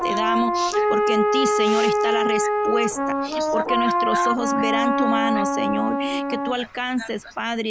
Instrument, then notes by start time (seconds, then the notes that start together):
trombone
0.00 F4
0.72 G#4
2.94 C#4
3.30 D#4
3.68 F4
4.37 C#4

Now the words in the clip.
te damos, porque en ti, Señor, está la respuesta, porque nuestros ojos verán tu mano, Señor. Que tú alcances, Padre,